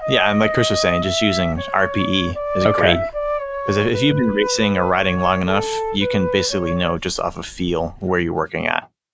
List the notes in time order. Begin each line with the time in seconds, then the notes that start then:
0.00 D#5
1.02 E5
1.56 C#5
2.34 D5
2.84 E5
3.13 D5
3.38 C#5
3.92 B4
4.92 C#5
5.46 A4
5.99 B4
6.48 C#5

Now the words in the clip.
Yeah. And like Chris was saying, just using RPE is okay. great. Because if, if you've been racing or riding long enough, you can basically know just off of feel where you're working at.